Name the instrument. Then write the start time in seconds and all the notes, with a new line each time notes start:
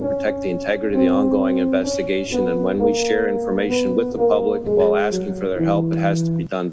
tuba
0.00 C#4
0.94 C4
1.83 C#4
2.32 B3
2.79 A#3
3.69 B3
4.17 A#3
4.65 G#3
5.11 F#3
5.55 E3